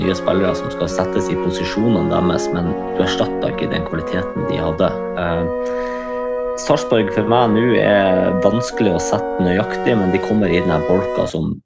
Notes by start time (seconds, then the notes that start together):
0.00 F3 C#4 G#4 C#5
0.87 F#3 F#4 A#4
1.74 C#3 F4 G#4
2.17 G#3
2.58 F#2 A#3 C#4 F#4
3.48 F#3 F#4 C#5
3.90 G#3 B3
4.34 A#3 C#4
4.76 F#3 A#3
5.22 B3 D#5
6.96 F#3 A#3 C#5
7.81 B3 D#5
8.68 A#3 C#4 F#5
9.55 F#3 F#4 A#4
10.43 B3 B4 D#5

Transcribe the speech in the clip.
nye spillere som skal settes i posisjonene deres, men du erstatter ikke den kvaliteten de hadde. Eh, Sarpsborg for meg nå er vanskelig å sette nøyaktig, men de kommer i denne bolka som